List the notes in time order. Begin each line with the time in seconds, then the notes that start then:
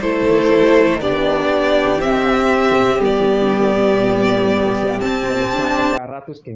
0.00 A3 E4 A4 C5
1.00 B3 D4 G4 D5
2.00 C4 E5
3.00 G3 B3 D5
4.99 C4 A5
5.53 D4